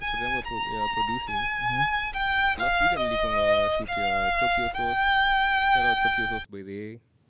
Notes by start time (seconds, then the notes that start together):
0.00 G#5
0.44 A#5
1.27 G#5
2.13 G5
2.58 F5
2.96 D#5
3.87 F5
4.73 G5